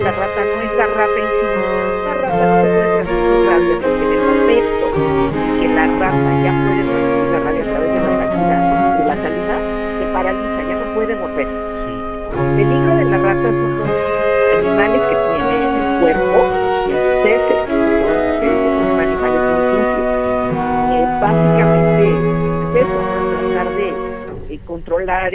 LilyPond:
<<
  \new Staff \with { instrumentName = "flute" } { \time 4/4 \tempo 4 = 79 dis''2. f''8 dis''8 | cis''4 c''4 ais'4 gis'4~ | gis'4 cis''4 dis''4 f''4 | dis''1~ |
dis''16 cis''2 dis''4 e''8.~ | e''16 fis''2 dis''4 e''8.~ | e''4~ e''16 dis''4.~ dis''16 fis''4 | e''4 cis''2. | }
  \new Staff \with { instrumentName = "violin" } { \time 4/4 c''1 | ais'4 gis'4. g'8 dis'4 | f'2 gis'2~ | gis'1~ |
gis'2~ gis'16 c''4 cis''8.~ | cis''4~ cis''16 b'8 ais'8 b'8 ais'8 gis'8.~ | gis'16 fis'2.~ fis'8. | gis'2 fis'2 | }
  \new Staff \with { instrumentName = "viola" } { \time 4/4 gis'2. a'4 | f'4 dis'4. cis'8 c'4 | cis'2 c'4 cis'4 | c'1~ |
c'16 f'2 gis'4.~ gis'16~ | gis'16 cis'4 fis'2 e'8 dis'16~ | dis'16 cis'4 b2~ b8.~ | b2 ais2 | }
  \new Staff \with { instrumentName = "double bass" } { \time 4/4 gis2 fis4 f4 | ais4 c'8 cis'8 dis'8 dis8 gis4 | cis4 ais4 gis8 fis8 f8 fis8 | gis1~ |
gis16 cis2 gis4 cis'8 b16~ | b16 ais8 gis8 fis4 b4 cis'8 b16~ | b16 ais8 fis8 b4.~ b16 dis4 | e2 fis2 | }
>>